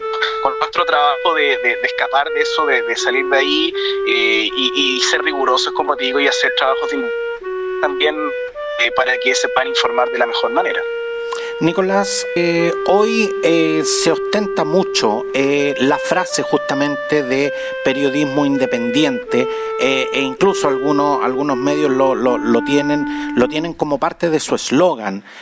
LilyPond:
\new Staff \with { instrumentName = "clarinet" } { \time 4/4 \tempo 4 = 81 a'4 b'2 ais'4 | fis'4 g'4 fis'2 | b'4 ais'4 fis'4 b'8 d''8 | b'4 ais'2. |
b'4 g'2.~ | g'4 c''4 d''4. c''8~ | c''4 b'4 a'4. g'8~ | g'4 fis'4 d'2 | }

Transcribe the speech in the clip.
con nuestro trabajo de, de, escapar de eso, de, salir de ahí eh, y, ser rigurosos, como te digo, y hacer trabajos también eh, para que se puedan informar de la mejor manera. Nicolás, eh, hoy eh, se ostenta mucho eh, la frase justamente de periodismo independiente e incluso algunos, algunos medios lo, lo, tienen, lo tienen como parte de su eslogan.